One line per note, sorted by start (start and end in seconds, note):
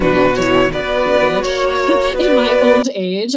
0.00 0.69 B2
0.00 0.35 D4
0.00 0.71 F#4
0.00 0.36 B4
0.36 0.70 E4
0.36 0.72 C#5
0.70 1.43 B3
0.70 2.83 F#4
0.70 1.43 B4
0.70 1.41 D5
1.41 2.12 A#3
1.41 2.13 C#5
1.41 2.14 C#5
2.12 2.83 B3
2.12 2.83 B4
2.19 2.83 D5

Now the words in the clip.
Maybe I've just gotten more prudish in my old age.